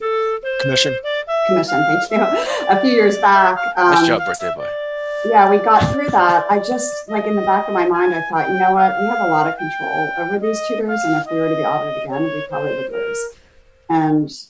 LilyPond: \new Staff \with { instrumentName = "clarinet" } { \time 4/4 \tempo 4 = 144 a'4 c''4. d''8 e''4 | f''4 e''4 d''2 | e''8 f''8 g''4 f''8 e''8 d''4~ | d''1~ |
d''4 dis''2 gis''4 | g''4 f''2 g''4~ | g''4 dis''4 f''4 dis''4~ | dis''4 cis''4 c''4 ais'4 | }